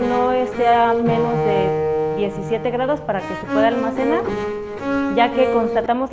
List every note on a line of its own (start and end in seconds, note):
0.00 0.53 G#3
0.54 1.06 A#3
1.06 3.19 D#3
3.19 3.45 D#4
3.46 3.69 C#4
3.69 3.96 C4
3.98 4.25 A#3
4.27 4.79 G#3
4.79 5.32 C#4
5.32 5.85 A#3